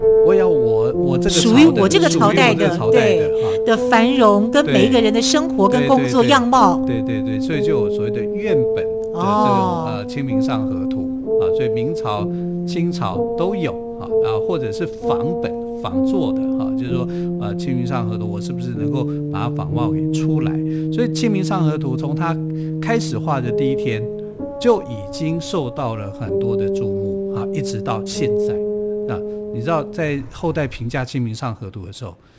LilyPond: \new Staff \with { instrumentName = "tuba" } { \time 4/4 \tempo 4 = 64 a4 f4 e4 a4 | b4 c'4 b4 c'4 | gis4 a4 b4 c'4 | a4 f4 ais4 a4 |
ais4 c'4 f2 | d4 dis2.~ | dis4 gis4 cis'2 | g2 gis2 | }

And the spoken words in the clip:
我要我我这个属于我这个朝代的对的繁荣，跟每一个人的生活跟工作样貌，对对对，所以就有所谓的院本的这种呃《清明上河图》啊，所以明朝、清朝都有啊，啊或者是仿本仿做的哈，就是说呃《清明上河图》，我是不是能够把它仿冒给出来？所以《清明上河图》从它开始画的第一天就已经受到了很多的注目啊，一直到现在啊。你知道，在后代评价《清明上河图》的时候，